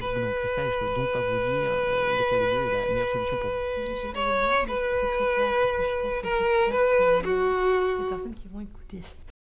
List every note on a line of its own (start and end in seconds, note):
0.00 4.14 B4
4.14 4.66 C#5
4.68 6.23 B4
6.23 6.71 A#4
6.71 7.23 B4
7.24 8.28 F#4